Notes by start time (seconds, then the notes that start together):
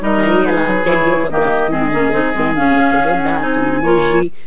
0.00 G3 D#4 A#4 D#5
0.43 G#3 G#4 B4
0.66 F#3
0.84 E3 E4 C#5
1.29 D#3 A#3 G4 D#5
1.69 G#3 C4 G#4
1.91 A#3 C#4
2.11 C4 D#4
2.34 G#3 C4
2.55 C#4 F5
3.17 F#5
3.37 C4 D#4 G#5
3.83 A#3 F4 C#5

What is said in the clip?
Aí ela até deu para Brás Cubas uns bolsão no Doutor Deodato, no Mogi,